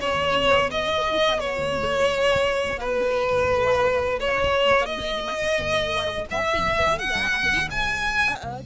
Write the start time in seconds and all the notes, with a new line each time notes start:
0.00 C#5
0.71 D#5
1.40 C#5
2.79 B4
4.19 C#5
4.86 D#5
6.30 E5
6.98 F#5
7.70 G#5